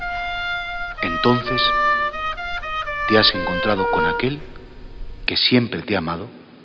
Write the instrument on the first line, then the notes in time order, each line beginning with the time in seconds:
oboe
0.00 F5
0.97 D#5
1.45 D5
2.12 D#5
2.36 F5
2.61 D#5
2.85 D5
3.33 C5
3.76 A#4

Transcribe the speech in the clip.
Entonces te has encontrado con aquel que siempre te ha amado,